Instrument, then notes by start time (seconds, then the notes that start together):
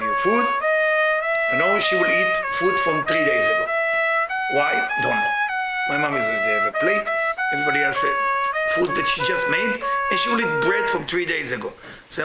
trumpet
0.00 C#5
0.60 D#5
1.21 E5
1.82 D#5
2.42 C#5
3.06 D#5
3.67 E5
4.29 F#5
4.89 G#5
5.48 F#5
6.11 E5
6.73 D#5
7.05 E5
7.37 F#5
7.94 C#5
8.52 D#5
8.87 C#5
9.18 B4
9.81 C#5
10.40 A#4